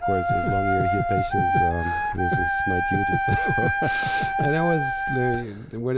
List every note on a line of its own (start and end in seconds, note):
0.00 1.30 F5
1.30 1.70 G5
1.70 2.13 G#5
2.16 5.44 G5